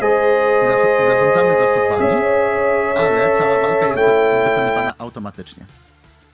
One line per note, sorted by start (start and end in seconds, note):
0.00 1.97 G#3
0.00 2.96 G#4
0.00 1.97 C5
0.00 1.98 D#5
1.99 3.94 C#4
1.99 4.90 C#5
1.99 3.96 E5
2.97 3.95 A4
3.94 4.90 A3
3.94 4.90 E4
3.94 4.90 G5